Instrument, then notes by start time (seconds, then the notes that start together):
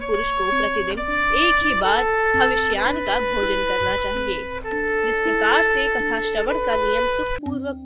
oboe
0.00 C#5
0.96 D5
1.83 A4
2.76 B4
4.63 A4
6.48 B4